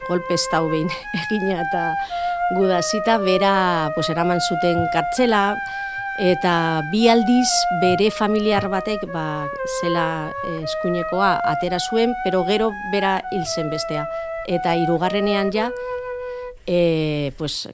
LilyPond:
\new Staff \with { instrumentName = "flute" } { \time 4/4 \tempo 4 = 116 c''2 gis''4 g''4 | f''4 dis''4 d''4 dis''4 | f''2 g''2~ | g''4. fis''4 f''4 dis''8~ |
dis''4. cis''4 c''4 cis''8~ | cis''8 dis''4 f''4 fis''4.~ | fis''8 gis''4 fis''8 e''2 | fis''4 dis''4 b'2 | }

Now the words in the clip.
golpe ez behin egina eta guda zita, bera, pues, eraman zuten kartzela, eta bi aldiz bere familiar batek ba, zela eh, eskuinekoa atera zuen, pero gero bera hil zen bestea. Eta hirugarrenean ja, e, pues,